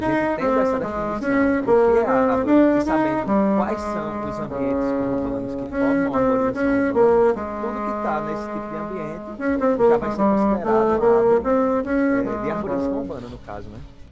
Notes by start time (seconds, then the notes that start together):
0.01 D#4
0.39 C4
0.82 G#3
1.20 C#4
1.66 A#3
2.05 C4
2.45 D4
2.85 D#4
3.26 G3
3.65 G#3
4.48 C#3
5.70 C#4
6.12 C4
6.53 C#4
6.94 A#3
7.35 G#3
9.38 C#4
9.59 C4
9.77 A#3
10.01 G#3
10.16 G3
10.63 A3
10.99 A#3
11.43 C4
11.83 C#4
12.23 G#3
12.65 C#3